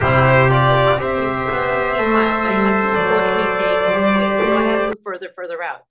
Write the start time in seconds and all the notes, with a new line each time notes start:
0.00 C3 E4 G4 C5
0.49 F4 D5
0.98 C4 G4 C5 E5
1.50 B3
1.97 A3 A4
2.46 G3
2.94 F#3 D5
3.91 G3 G4
4.42 A3